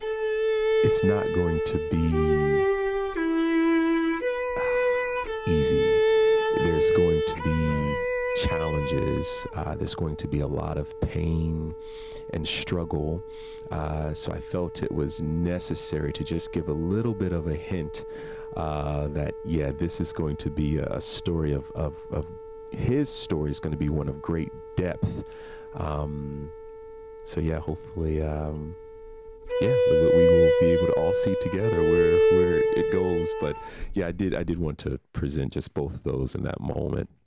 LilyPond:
\new Staff \with { instrumentName = "violin" } { \time 4/4 \tempo 4 = 57 a'2 g'4 e'4 | b'4 a'2 b'4~ | b'4 a'2.~ | a'1~ |
a'1~ | a'1~ | a'1 | b'2 a'2 | }